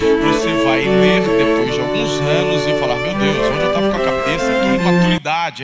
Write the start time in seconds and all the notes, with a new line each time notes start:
0.00 A3 C#4 E4 A4
0.19 D4 B4
0.40 E4 A4 C#5
0.82 F#3 F#4 D5
1.24 A3 E4 C#5
1.66 D3 F#4 D5
3.12 G3 G4 B4
3.32 A3 C5
3.54 B3 D5
3.74 G3
3.95 C4 C5 E5
4.19 A#3
4.37 A3 C4 F5
4.61 G3
4.77 F3 F4 A5
5.00 D#4